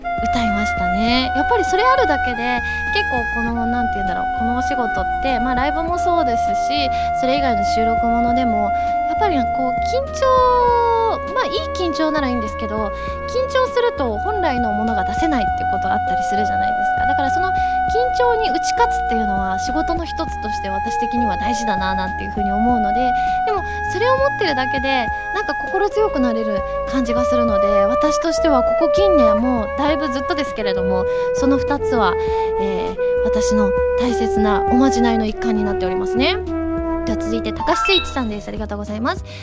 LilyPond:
\new Staff \with { instrumentName = "flute" } { \time 4/4 \tempo 4 = 51 f''4 fis''4 gis''4 fis''4~ | fis''4 f''2.~ | f''8 dis''8 cis''2. | fis''1~ |
fis''4 gis''2 fis''4 | gis''2 cis''4 d''4 | e''8 d''8 cis''4 b'4 a'4 | b'4 g'4 fis'4 e'4 | }